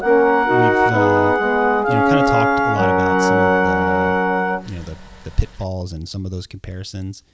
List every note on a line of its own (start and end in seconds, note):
0.00 0.47 A#3
0.00 0.45 C#4
0.00 0.93 A#4
0.00 1.83 F#5
0.45 0.91 D#4
0.45 0.91 F#4
0.91 1.37 B3
0.91 1.37 D#4
0.91 2.77 G#4
1.37 1.85 G#3
1.37 1.84 B3
1.83 2.30 C#4
1.83 4.64 C#4
1.83 2.75 F5
2.30 2.76 C#3
2.75 4.61 F#3
2.75 4.61 A#4
2.75 4.60 F#5